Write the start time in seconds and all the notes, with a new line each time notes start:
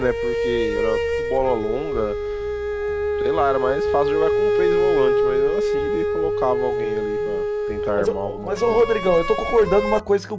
0.00 A#4
1.43 G#4
8.56 C#5
9.65 C5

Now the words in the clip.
né? Porque era tudo bola longa sei lá, era mais fácil jogar com três volantes, mas mesmo assim ele colocava alguém ali pra tentar mas, armar Mas, ô Rodrigão, eu tô concordando uma coisa que o